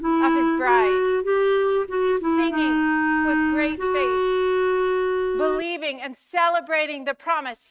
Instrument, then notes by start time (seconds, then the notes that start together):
clarinet
0.00 E4
0.62 F#4
1.23 G4
1.88 F#4
2.20 E4
2.49 D#4
3.77 F#4